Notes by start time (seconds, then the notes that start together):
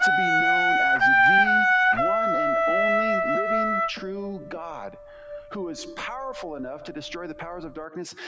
0.00 F#5
0.99 G5
1.45 F#5
1.96 E5
3.93 D5